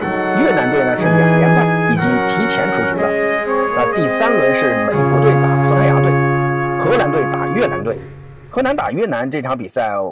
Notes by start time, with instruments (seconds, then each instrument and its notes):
0.00 double bass F#3, horn D#4, trumpet A4 F#5
0.99 double bass E3, trumpet G#4 G#5
1.97 double bass F#3, horn C#4, trumpet A#4 F#5
2.96 double bass G#3, trumpet G#4 D#5
3.43 horn C4, trumpet C#5
3.70 horn A#3
3.92 horn C4, trumpet D#5
4.92 double bass C#3, horn F4, trumpet C#5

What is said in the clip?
越南队呢是两连败，已经提前出局了。那第三轮是美国队打葡萄牙队，荷兰队打越南队。荷兰打越南这场比赛，